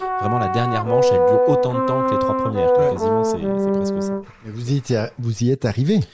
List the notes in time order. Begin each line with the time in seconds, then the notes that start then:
0.00 F#4
0.85 B3
1.69 C4
2.52 B3
2.97 A3
3.39 G3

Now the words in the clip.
Vraiment la dernière manche elle dure autant de temps que les trois premières. Quoi. Ouais. Quasiment c'est c'est presque ça. Quoi. Mais vous y êtes, vous y êtes arrivé.